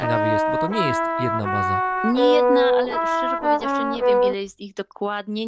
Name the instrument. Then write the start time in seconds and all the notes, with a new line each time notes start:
trombone
0.01 D#4
0.71 E4
1.44 F#4
2.15 B3
2.92 E4
3.41 D4
3.62 C#4
3.98 B3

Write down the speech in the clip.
Okinawie jest? Bo to nie jest jedna baza. Nie jedna, ale szczerze powiedziawszy nie wiem ile jest ich dokładnie.